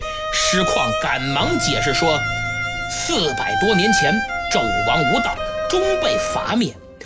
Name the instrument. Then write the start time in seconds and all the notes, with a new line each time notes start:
violin
0.01 D#5
1.05 F5
3.23 G5
4.28 F5
5.36 D#5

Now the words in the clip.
师旷赶忙解释说：“四百多年前，纣王无道，终被伐灭。